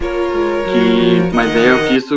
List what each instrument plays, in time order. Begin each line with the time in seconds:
0.00 cello A#3, viola F4, violin A#4 C#5
0.31 cello G#3
0.65 cello F#3, viola F#4
1.00 cello F3
1.31 cello D#3, viola A#4, violin D#5 F#5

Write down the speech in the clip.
que mas é o que isso